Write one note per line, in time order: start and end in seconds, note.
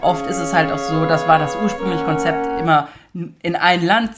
0.00 0.90 C#4
0.00 1.78 G#4
0.00 2.68 C#5
0.00 1.79 F5
0.90 1.77 B3
1.77 2.67 A#3
1.77 2.67 C#4
1.77 2.68 F#5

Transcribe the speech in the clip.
Oft ist es halt auch so, das war das ursprüngliche Konzept, immer in ein Land